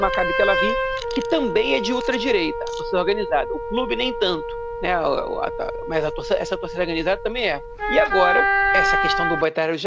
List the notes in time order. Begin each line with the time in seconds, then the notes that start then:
0.00 C5
1.01 A#4
7.79 G#4
8.09 G4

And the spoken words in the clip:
Maccabi Tel Aviv, que também é de ultradireita, a torcida organizada. O clube nem tanto né? Mas a torcida, essa torcida organizada também é. E agora, essa questão do Betar